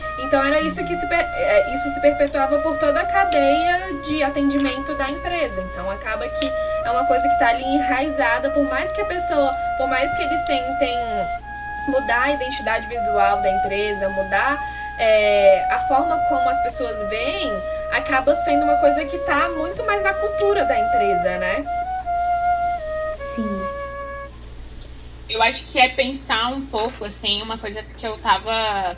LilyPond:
\new Staff \with { instrumentName = "flute" } { \time 4/4 \tempo 4 = 79 dis''4 f''2 dis''4 | f''4 cis''2. | dis''4 f''4 fis''8 dis''4. | f''2. gis''4~ |
gis''4 f''8 fis''8 gis''2 | fis''4 f''4 dis''2 | f''4 cis''4 dis''4 f''4 | dis''8 f''16 fis''16 f''4 dis''8 cis''4. | }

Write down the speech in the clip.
Então era isso que se, é, isso se perpetuava por toda a cadeia de atendimento da empresa. Então acaba que é uma coisa que está ali enraizada, por mais que a pessoa, por mais que eles tentem mudar a identidade visual da empresa, mudar é, a forma como as pessoas veem, acaba sendo uma coisa que está muito mais na cultura da empresa, né? Sim. eu acho que é pensar um pouco, assim, uma coisa que eu tava.